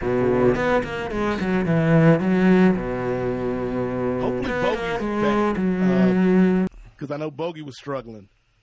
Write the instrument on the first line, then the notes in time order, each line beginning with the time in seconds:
cello
0.01 B2
0.55 B3
0.83 A#3
1.10 G#3
1.39 F#3
1.65 E3
2.20 F#3
2.76 B2
4.46 B3
4.73 A#3
4.99 G#3
5.56 F#3